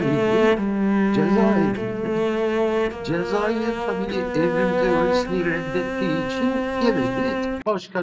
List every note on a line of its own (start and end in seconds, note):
0.00 0.57 A3
0.57 1.74 G3
1.75 2.90 A3
2.90 4.08 A#3
4.12 5.25 B3
5.25 7.60 C4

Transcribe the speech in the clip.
yedi. Cezaevinde. Cezayı tabii evrim teorisini reddettiği için yemedi. Başka